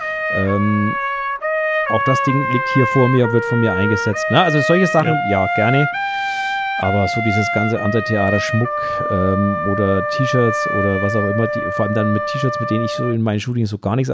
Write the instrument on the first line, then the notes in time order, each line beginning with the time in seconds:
trumpet
0.00 D#5
0.47 C#5
1.40 D#5
1.86 C#5
2.27 C5
3.23 A#4
4.12 D#5
5.04 F5
5.93 G5
6.83 F5
7.74 D#5
8.64 D5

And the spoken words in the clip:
Ähm, auch das Ding liegt hier vor mir, wird von mir eingesetzt. Na, also solche Sachen, ja. gerne. Aber so dieses ganze andere Theater, Schmuck ähm, oder T-Shirts oder was auch immer, die, vor allem dann mit T-Shirts, mit denen ich so in meinen Shootings so gar nichts